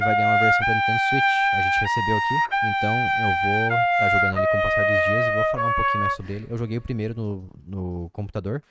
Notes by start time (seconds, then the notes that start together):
0.00 F5
0.61 G5
1.85 A#5
2.51 G5
3.70 F5
4.35 D#5
5.56 C#5